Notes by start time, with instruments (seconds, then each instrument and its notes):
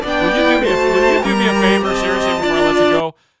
0.00 cello B3, viola D4, violin D5
0.07 violin G5
0.35 viola E4
0.62 cello A3, viola F#4, violin C5 A5
1.22 cello G3, viola G4, violin A#4 A#5
1.81 cello C4, violin D#5 A5
2.40 cello D4, viola F4, violin D5